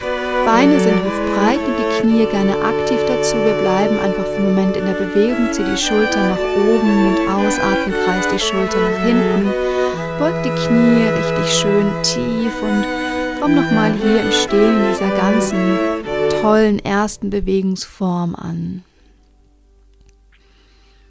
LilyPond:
<<
  \new Staff \with { instrumentName = "violin" } { \time 4/4 \tempo 4 = 116 d''2. cis''4 | d''1~ | d''2~ d''16 e''8 fis''8 g''8.~ | g''16 a''2 g''4 fis''8.~ |
fis''16 e''2 dis''4 e''8.~ | e''1 | fis''2 g''4 fis''4 | e''4 d''4 e''4 d''4 | }
  \new Staff \with { instrumentName = "violin" } { \time 4/4 b'4 a'4 b'4 a'4~ | a'1~ | a'2.~ a'16 d''8.~ | d''4~ d''16 cis''4 b'4 a'8 b'16~ |
b'16 cis''8 b'8 a'4 b'4.~ b'16~ | b'1~ | b'2. a'4 | g'8 a'8 b'4 cis''4 a'4 | }
  \new Staff \with { instrumentName = "viola" } { \time 4/4 fis'2 e'2 | fis'1~ | fis'2~ fis'16 e'4 d'8 e'16~ | e'16 fis'4 e'4 d'8 e'8 fis'8 gis'16~ |
gis'16 a'4. gis'8 fis'4 gis'8.~ | gis'1 | dis'2 e'8 d'8 c'8 d'8 | e'8 f'8 g'8 fis'8 e'4 fis'4 | }
  \new Staff \with { instrumentName = "cello" } { \time 4/4 b4 fis4 gis4 a4 | d1~ | d4~ d16 d'4 cis'4 b8.~ | b16 a2 b8 cis'8 d'8.~ |
d'16 a4 fis4 b4 e8.~ | e1 | b2 e4 a8 b8 | c'4 g4 a4 d4 | }
>>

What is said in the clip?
Beine sind hüftbreit, nimm die Knie gerne aktiv dazu. Wir bleiben einfach für einen Moment in der Bewegung. Zieh die Schultern nach oben und ausatmen, kreis die Schultern nach hinten. Beug die Knie richtig schön tief und komm nochmal hier im Stehen in dieser ganzen tollen ersten Bewegungsform an.